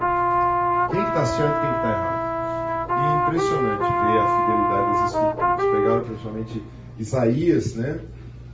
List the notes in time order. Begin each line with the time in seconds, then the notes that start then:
0.00 F4
0.91 E4
2.88 F4
3.37 G4
3.80 F4
5.12 D#4
5.40 F4
5.58 G4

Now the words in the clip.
Quem está certo e quem está errado? E é impressionante ver a fidelidade das escrituras. Pegaram principalmente Isaías, né?